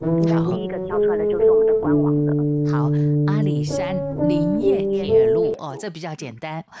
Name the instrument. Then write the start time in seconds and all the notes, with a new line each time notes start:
tuba
0.01 E3
0.45 F#3
0.90 G#3
1.38 A3
1.83 D3
3.69 C#4
4.18 D4
4.61 G3
5.08 A3